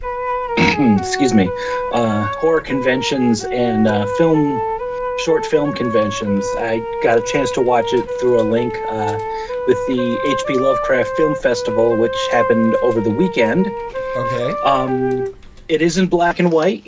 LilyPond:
\new Staff \with { instrumentName = "flute" } { \time 4/4 \tempo 4 = 125 b'4 ais'8 gis'8 fis'4 b'4 | cis''4. b'8 ais'8 gis'8 fis'4 | b'4 a'4 b'4 a'8 b'16 cis''16~ | cis''4 b'8. ais'4 b'4 ais'16~ |
ais'8. b'4 a'2 b'16~ | b'8. c''4 d''4 c''4 b'16~ | b'8. c''2~ c''16 ais'4~ | ais'4 c''4 d''4 g'4 | }